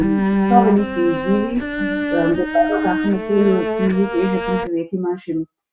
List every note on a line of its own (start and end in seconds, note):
0.00 0.77 G3
0.77 1.55 C4
1.59 2.34 D4
2.34 3.12 D#4
3.12 3.90 A3
3.90 4.67 A#3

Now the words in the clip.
In so veliki izzivi, da uh -huh. v takem okolju se mi zdi teže preživeti manjšim